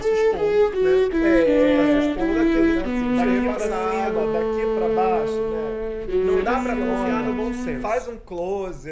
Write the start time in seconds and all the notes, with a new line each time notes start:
0.00 A4
0.36 G#4
0.73 F#4
1.12 E4
1.45 D4
2.19 E4
2.84 B3
3.61 A3
6.08 F#3
6.46 B3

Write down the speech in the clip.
se expondo, né? É. Você tá se expondo àquilo assim, ser daqui pra cima, daqui pra baixo, né? Não dá pra Seleciona. confiar no bom senso. Faz um close,